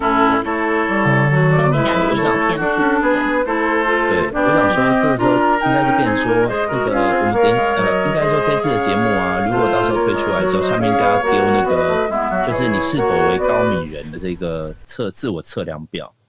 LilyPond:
<<
  \new Staff \with { instrumentName = "flute" } { \time 4/4 \tempo 4 = 139 a'4 cis''2~ cis''8 d''8 | e''4 cis''4 a'4 b'4 | c''2 d''4 dis''4 | ais''4 g''4 gis''4 dis''4 |
f''2 dis''2 | f''2. cis''4~ | cis''8 dis''8 f''4 fis''4 dis''4 | e''4 cis''4 fis''4 d''4 | }
  \new Staff \with { instrumentName = "oboe" } { \time 4/4 e'4 a'2. | b'4 a'4 fis'4 gis'4 | a'2 g'2 | ais'2 gis'8 ais'8 c''8 ais'8 |
gis'4 cis''2 c''4 | cis''2 c''4 ais'4~ | ais'8 c''8 cis''2 b'4 | e'8 fis'8 gis'4 cis''4 b'4 | }
  \new Staff \with { instrumentName = "clarinet" } { \time 4/4 cis'4 e'2 fis'4 | e'2 d'2 | e'4 f'4 d'4 c'4 | f'4 dis'2 gis'8 fis'8 |
f'4 ais'2 gis'4~ | gis'2 f'2 | fis'4 gis'4 fis'2 | b4 e'4 fis'2 | }
  \new Staff \with { instrumentName = "bassoon" } { \time 4/4 a,4 a4 g4 fis4 | gis4 a4 d'8 cis'8 b4 | a2 b4 c'4 | d'4 dis'8 cis'8 c'8 ais8 gis4 |
cis'8 c'8 ais8 gis8 fis4 gis4 | cis2 a4 ais8 gis8 | fis4 cis'8 b8 ais4 b8 a8 | gis8 fis8 e4 ais4 b4 | }
>>